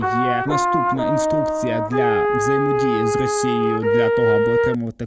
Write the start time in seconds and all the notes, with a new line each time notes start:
0.01 F#4
0.50 F4
0.97 D#4
1.91 G#4
3.81 A#4